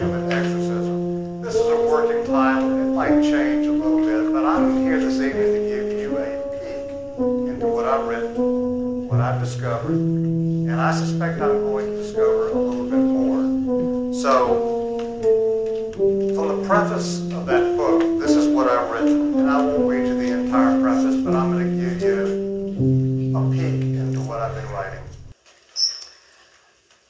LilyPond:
\new Staff \with { instrumentName = "tuba" } { \time 4/4 \tempo 4 = 79 f2 ais4 c'4 | d'4 dis'4 c'4 gis4 | cis'4. b8 ais4 b4 | b,4 e2 gis4 |
a8 b8 c'4 b4 ais4 | a4 g4 f4 f'8 e'8 | d'8 cis'8 d'8 c'8 b4 c'4 | f4 g4 c2 | }